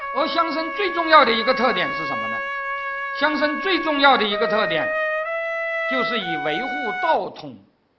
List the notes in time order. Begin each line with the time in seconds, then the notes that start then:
0.00 C#5
4.30 D#5
5.25 E5
6.21 F#5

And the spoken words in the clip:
而乡绅最重要的一个特点是什么呢？乡绅最重要的一个特点，就是以维护道统